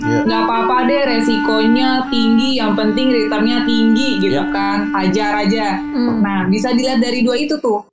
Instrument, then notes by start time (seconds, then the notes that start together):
clarinet
0.00 D4
0.25 E4
0.52 F#4
0.74 E4
1.02 D4
2.02 C#4
2.57 D4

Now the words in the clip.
Nggak apa-apa deh resikonya tinggi, yang penting returnnya tinggi gitu Iya. kan. Hajar aja. Hmm. Nah, bisa dilihat dari dua itu tuh.